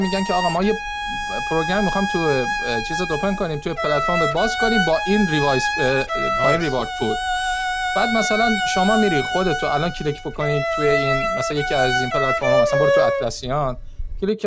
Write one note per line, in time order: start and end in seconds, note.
0.00 0.58 A#5
0.61 3.76 G#5
3.76 4.34 E5
4.36 4.92 F#5
4.92 6.08 G#5
6.08 6.59 E5
6.59 10.34 F#5
10.40 11.55 E5
11.55 12.11 F#5
12.11 12.40 E5
12.41 12.69 D5
12.69 13.27 C#5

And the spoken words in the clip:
میگن که آقا ما یه program می‌خوام تو چیز open کنیم تو پلتفرم باز کنیم با این rewards با این reward پول. بعد مثلا شما میری خودتو الان کلیک بکنی توی این مثلا یکی از این پلتفرم مثلا برو تو Atlassian کلیک